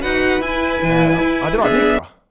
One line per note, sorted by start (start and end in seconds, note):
0.00 0.40 D#4
0.00 0.41 F#4
0.00 1.60 B4
0.00 0.41 F#5
0.40 0.80 E4
0.40 1.62 E4
0.40 1.61 G#5
0.82 1.18 E3
1.18 1.58 E4
1.61 1.99 B3
1.61 1.99 D4
1.61 1.99 G#4
1.61 1.99 E5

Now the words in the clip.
Ja. Eh, Ja. ja, det var Nick va?